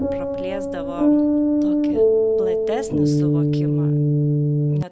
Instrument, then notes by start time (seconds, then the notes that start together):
tuba
0.00 C#4
0.97 D4
1.93 A3
2.90 D3